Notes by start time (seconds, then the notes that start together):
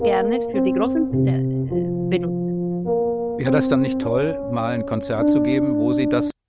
0.00 A#3
0.53 C4
1.12 C3
1.70 F3
2.85 A#3
3.44 C4
4.01 C#4
5.18 D4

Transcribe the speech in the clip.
gerne für die großen Fälle benutze. Wäre das dann nicht toll, mal ein Konzert zu geben, wo Sie das